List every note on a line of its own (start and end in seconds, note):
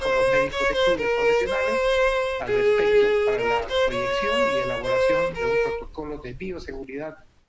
0.00 0.48 C5
0.51 0.73 C#5
0.73 0.97 C5
0.97 1.46 A#4
1.46 2.42 C5
2.46 3.38 G#4
3.38 3.62 A#4
3.69 3.90 C5
3.90 4.83 C#5
4.83 5.31 C5
5.34 5.83 A#4